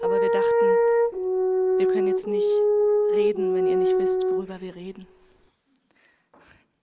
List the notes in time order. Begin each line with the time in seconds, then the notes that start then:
0.00 A#4
1.12 F#4
2.23 G#4
3.34 F#4